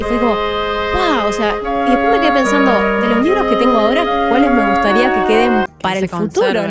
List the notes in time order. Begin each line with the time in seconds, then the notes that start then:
0.00 G#3 G#4 C5 D#5
1.60 C#4 C#5 F5
2.42 G3 A#4 D#5
3.22 C4 G#4 D#5
4.04 C#4 F5
4.44 C#5
4.85 D#4 F#4 F#5
5.29 C5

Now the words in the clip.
Y fue como, ¡pa! O sea... Y después me quedé pensando, de los libros que tengo ahora, ¿cuáles me gustaría que queden para el futuro, conserven.